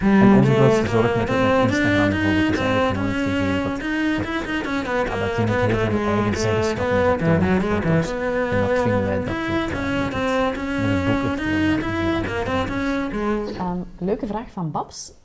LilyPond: \new Staff \with { instrumentName = "cello" } { \time 4/4 \tempo 4 = 142 g4 a4 ais4 c'4 | d'4 dis'4 c'4 cis'4~ | cis'4 dis'4 e'8 dis'8 cis'8 b8 | ais4 b8 a8 gis4 a4 |
b4 e8 fis8 gis8 e8 b4~ | b2 e'4 cis'4 | c'4 cis'2 dis'4 | e'4 ais8 c'8 cis'4 gis4 | }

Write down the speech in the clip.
En onze grootste zorg met, met Instagram bijvoorbeeld is eigenlijk gewoon het gegeven dat, dat, uh, ja, dat je niet heel veel eigen zeggenschap meer hebt over je foto's. En dat vinden wij dat het uh, met, het, met het boek echt wel uh, een heel ander verhaal is. Um, leuke vraag van Babs.